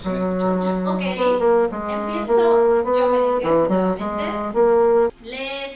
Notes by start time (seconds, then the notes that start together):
0.04 F#3
1.16 B3
1.39 A#3
1.71 G#3
2.27 A#3
2.84 B3
3.42 E3
3.68 F#3
3.98 G#3
4.53 A#3